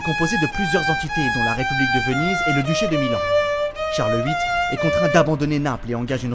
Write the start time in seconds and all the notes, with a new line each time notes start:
0.00 G#5
0.52 G5
1.08 G#5
1.58 G5
2.11 F5
2.64 D#5
2.91 D5
3.76 D#5
4.25 F5
4.76 D5